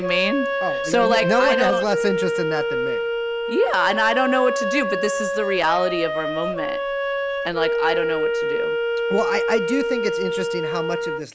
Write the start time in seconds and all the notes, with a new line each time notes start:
0.00 C#5
0.91 C5
1.87 A#4
3.74 C#5
5.60 D#5
6.54 C#5
7.53 A#4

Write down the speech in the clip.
mean oh, so like no I one has less interest in that than me. yeah, and I don't know what to do, but this is the reality of our moment. And like I don't know what to do. Well, I, I do think it's interesting how much of this